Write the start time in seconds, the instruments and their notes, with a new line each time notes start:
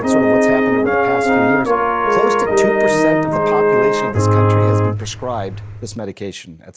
0.00 tuba C4, trombone D#4, horn G#4, trumpet D#5
0.83 tuba C#4, trombone C#4, trumpet F5
1.23 tuba C4, trombone D#4
1.64 tuba A#3, trombone F4, horn A#4, trumpet C#5
2.04 tuba G#3
2.46 tuba G3, trombone D#4, trumpet D#5
2.90 tuba D#3
3.30 tuba G#3, horn G#4, trumpet C5
4.13 tuba G#2, trombone C4, horn D#4, trumpet G#4